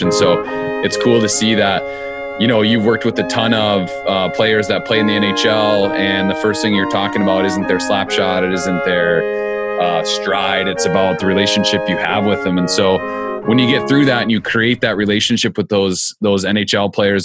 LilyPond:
<<
  \new Staff \with { instrumentName = "trumpet" } { \time 4/4 \tempo 4 = 134 gis'4 dis''2 f''4~ | f''2. gis''4 | f''2. gis''4~ | gis''4 g''4. gis''8 ais''4~ |
ais''4 gis''4 fis''4 f''4 | dis''2. f''4 | g''4 gis''2 f''4 | dis''2 cis''2 | }
  \new Staff \with { instrumentName = "horn" } { \time 4/4 dis'4 gis'4 c''4 cis''4~ | cis''2. dis''4 | cis''2. ais'4~ | ais'1 |
dis''2 c''4 cis''4 | c''2. cis''4~ | cis''4 c''2 gis'4 | ais'4 gis'8 fis'8 f'2 | }
  \new Staff \with { instrumentName = "trombone" } { \time 4/4 c'4 dis'4 gis'2~ | gis'1~ | gis'2. f'4~ | f'4 dis'2 f'4 |
fis'4 dis'4 gis'2~ | gis'1 | ais'4 dis'2 cis'4~ | cis'4 c'4 gis2 | }
  \new Staff \with { instrumentName = "tuba" } { \time 4/4 gis4 c'4 gis4 cis'4~ | cis'2. c'4 | cis'2. d'4~ | d'4 dis'2 d'4 |
dis'4 c'4 gis4 cis'4 | gis2. cis'4 | ais4 gis2 cis'4 | fis4 gis4 cis2 | }
>>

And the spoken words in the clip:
And so it's cool to see that you know you've worked with a ton of uh, players that play in the nhl and the first thing you're talking about isn't their slap shot it isn't their uh, stride it's about the relationship you have with them. And so when you get through that and you create that relationship with those those nhl players